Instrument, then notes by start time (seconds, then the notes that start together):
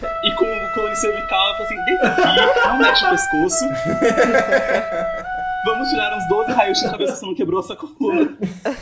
flute
0.02 E5
1.75 F#5
2.60 G5
3.50 E5
5.23 F#5